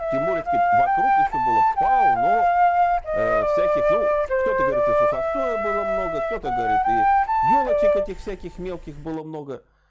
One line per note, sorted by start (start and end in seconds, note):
0.00 0.43 E5
0.45 0.85 F5
0.85 1.28 G5
1.31 1.74 A5
1.76 2.15 G5
2.15 3.00 F5
3.04 3.41 D#5
3.41 4.26 D5
4.29 4.71 C5
4.71 5.12 D5
5.12 6.39 E5
6.43 6.83 F#5
6.83 7.25 G5
7.26 7.66 A5
7.66 8.09 D5